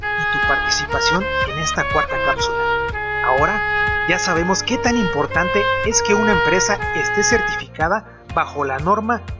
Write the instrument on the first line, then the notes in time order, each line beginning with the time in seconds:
oboe
0.01 G#4
0.88 A#4
1.20 C5
1.47 D#5
1.78 C#5
2.08 C5
2.36 A#4
2.93 G#4
4.68 A#4
5.29 C5
5.90 A#4
6.78 G#4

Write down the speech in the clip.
y tu participación en esta cuarta cápsula. Ahora ya sabemos qué tan importante es que una empresa esté certificada bajo la norma